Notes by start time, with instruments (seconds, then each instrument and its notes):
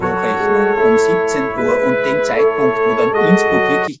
0.00 tuba F#3, trombone F#4, horn A4, trumpet C#5
0.39 tuba G#3
0.77 tuba A3, trombone E4
1.55 tuba G#3, horn B4, trumpet B4
2.33 tuba A3, horn A4, trumpet C#5
3.11 tuba G#3, trombone F#4, trumpet D#5
3.50 tuba F#3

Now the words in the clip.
Hochrechnung um 17 Uhr und dem Zeitpunkt, wo dann Innsbruck wirklich